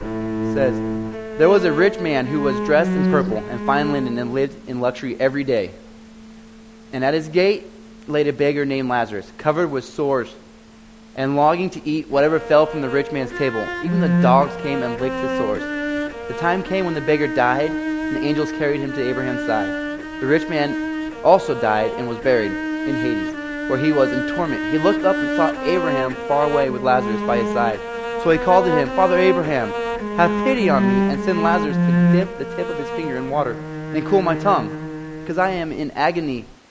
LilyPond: \new Staff \with { instrumentName = "cello" } { \time 4/4 \tempo 4 = 54 a,4 a4 gis8 fis8 gis4 | a1~ | a2. ais4 | f'8 f8 ais8 c'8 d'8 ais8 dis'4~ |
dis'4 d'4 dis'4 ais4 | dis'4 d'4 dis'8 d'8 c'8 ais8 | gis4 ais8 b8 c'8 ais8 gis8 g8 | gis8 f8 ais4 dis2 | }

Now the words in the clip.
It says, There was a rich man who was dressed in purple and fine linen and lived in luxury every day. And at his gate laid a beggar named Lazarus, covered with sores and longing to eat whatever fell from the rich man's table. Even the dogs came and licked his sores. The time came when the beggar died, and the angels carried him to Abraham's side. The rich man also died and was buried in Hades where he was in torment. He looked up and saw Abraham far away with Lazarus by his side. So he called to him, Father Abraham, have pity on me and send Lazarus to dip the tip of his finger in water and cool my tongue, because I am in agony